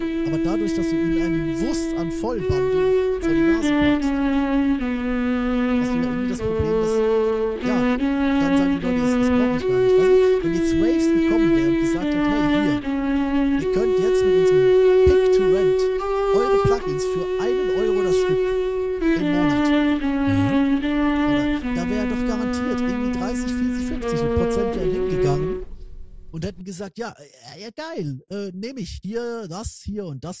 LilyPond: \new Staff \with { instrumentName = "viola" } { \time 4/4 \tempo 4 = 75 e'2. fis'4 | e'8 d'8 cis'4 b2 | a4. b8 cis'4 b4 | fis'4 e'2 d'4 |
cis'4 fis'2. | g'4 fis'2~ fis'8. e'16 | d'4 cis'4 d'4 b4~ | b2 ais4 fis4 | }